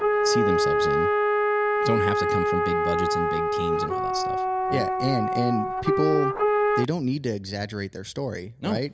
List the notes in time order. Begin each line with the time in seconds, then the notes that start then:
0.00 G#4
3.89 F#4
5.85 G4
6.39 G#4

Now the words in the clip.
see themselves in don't have to come from big budgets and big teams and all that stuff. right? Yeah, and and people they don't need to exaggerate their story, right?